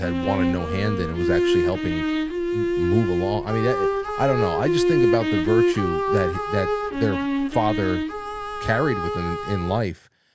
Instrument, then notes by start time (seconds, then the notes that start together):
viola
0.01 C4
0.57 A#3
1.15 F4
1.74 D#4
2.29 F4
3.48 G4
4.04 G#4
4.64 F4
5.19 D#4
5.45 F4
5.76 G4
6.33 G#4
6.91 C#4
7.52 D#4
8.08 G#4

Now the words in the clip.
had wanted no hand in and was actually helping move along. I mean, that, I don't know. I just think about the virtue that that their father carried with them in, life.